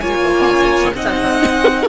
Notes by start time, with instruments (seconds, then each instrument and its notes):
0.00 cello A#3, viola F4, violin C#5 G#5
0.94 cello C4, viola D#4, violin D#5 F#5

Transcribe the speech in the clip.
These are both He's a also little children. obsessive.